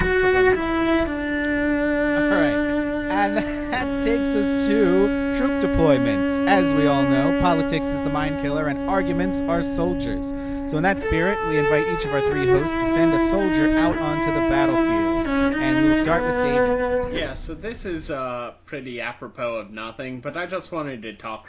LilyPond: \new Staff \with { instrumentName = "cello" } { \time 4/4 \tempo 4 = 112 fis'4 e'4 d'2~ | d'2. cis'4~ | cis'1~ | cis'1~ |
cis'1~ | cis'8 a'2 gis'8 fis'8 e'8~ | e'4 dis'4 e'2~ | e'8 cis'8 dis'4 b2 | }